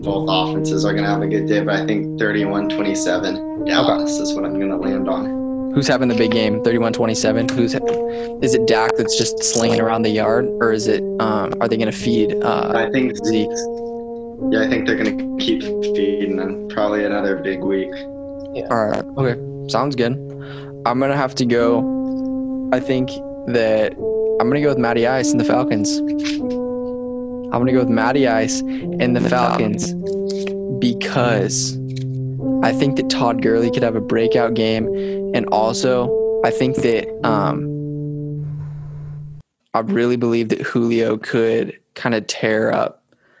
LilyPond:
\new Staff \with { instrumentName = "tuba" } { \time 4/4 \tempo 4 = 50 dis2 dis'4 d'4 | c'4 b4 c'8 ais8 a4 | ais8 gis8 g4 gis4 ais4 | c'4 gis4 cis'2 |
cis2 c'4 cis'4 | a4 d'4 b4 c'4 | f4 g4 c4 c'4 | b8 a8 g4 a4 d4 | }